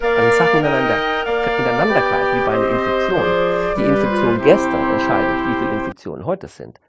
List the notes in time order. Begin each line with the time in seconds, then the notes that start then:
0.00 A#3 A#4 D5 F5
0.62 D#4 D#5 G5
1.24 A#3 D5 F5
1.87 B3 G4 G5
2.49 C4 C5 D#5
3.11 F3 G#4 D5
3.74 G3 G4 B4
4.04 F4 C5
4.35 C3 E4 G4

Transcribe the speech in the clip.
Also wenn Sachen ineinander ineinander greifen, wie bei einer Infektion. Die Infektion gestern entscheidet, wie viele Infektionen heute sind.